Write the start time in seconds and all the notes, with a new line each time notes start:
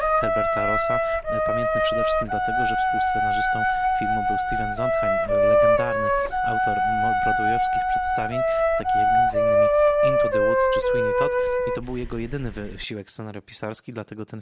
0.00 D#5
0.20 E5
1.23 D#5
2.27 F#5
4.76 E5
5.27 D5
5.77 C#5
6.29 F#5
8.31 E5
8.81 F#5
9.32 D5
10.31 C5
10.81 B4